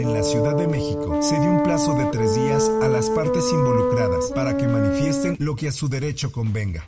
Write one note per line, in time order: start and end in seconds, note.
0.00 1.07 D3
1.07 2.14 D4
2.14 3.20 A3
3.20 4.28 B3
4.28 5.35 C#4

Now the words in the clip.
en la Ciudad de México, se dio un plazo de tres días a las partes involucradas para que manifiesten lo que a su derecho convenga.